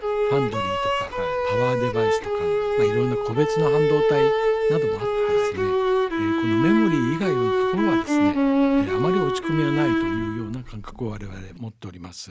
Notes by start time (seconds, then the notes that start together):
0.00 G#4
0.52 C#5
1.11 B4
1.93 A4
2.23 G#4
3.34 A4
4.98 G#4
5.57 F#4
6.10 E4
7.22 F#4
7.77 E4
8.06 D4
8.34 C#4
8.87 F#4
9.42 E4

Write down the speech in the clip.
ファンドリーとか、はい、パワーデバイスとか、うん。まあ、いろんな個別の半導体などもあってですね、はい、えー、このメモリー以外のところはですね、えー、あまり落ち込みはないというような感覚を我々持っております。